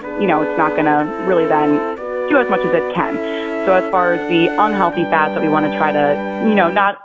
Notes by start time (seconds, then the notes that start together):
0.00 B3 D4 G#4 B4
0.97 C4 E4 A4
1.96 B3 F#4 B4 D5
2.94 C#4 E4 A4 E5
3.93 D4 F#5
4.92 G3 B4 G5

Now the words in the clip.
you know, it's not going to really then do as much as it can. So as far as the unhealthy fats that we want to try to, you know, not